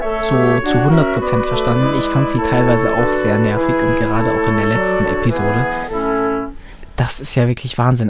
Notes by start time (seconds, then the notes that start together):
0.00 A3 A4 C#5 E5
0.30 G4
0.61 D4 F#4 F#5
0.88 C#4 A#4 E5
1.19 B3 B4 D5
1.50 A3
1.78 G#3 E4
2.35 A3 A4 C#5
2.95 D3 F#4 B4
3.53 E3 E4 G#4
4.13 A3 A4 C#5
4.70 F#3 F#4 D5
5.01 D3 C#5
5.27 E3 B3 G#4 B4
5.87 A2 E4 A4
5.93 C#4